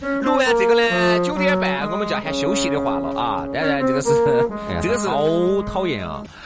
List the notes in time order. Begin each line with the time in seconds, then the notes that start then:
0.01 C#4
0.23 C4
0.45 A#3
0.89 F3
1.34 F#3
1.78 G#3
2.22 C#3
3.58 C#4
3.79 C4
4.04 A#3
4.48 G#3